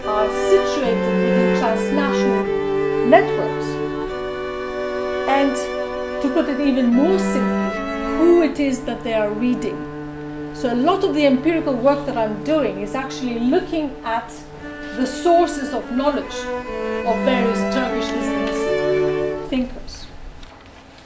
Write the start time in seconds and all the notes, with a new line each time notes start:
0.00 B3 D4 G4 D5
0.83 F#3 A4 C5
1.62 G3 B4
2.04 G4
2.45 D3 A4
3.25 F#4
4.08 B3 D5
6.91 G3 B4 E5
7.70 A3 C#4 A4
8.53 D3 D4 F#5
14.60 D4
15.83 C#4
16.22 B3 B4
16.66 A3
17.04 G3 E5
17.86 A3 C#4 A4
18.25 D5
18.66 D3 F#4